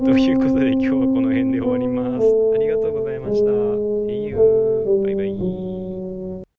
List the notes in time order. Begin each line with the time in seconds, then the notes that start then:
0.00 C4
1.63 B3
2.16 A3
3.25 G#3
4.35 A3
4.85 G3
5.40 F#3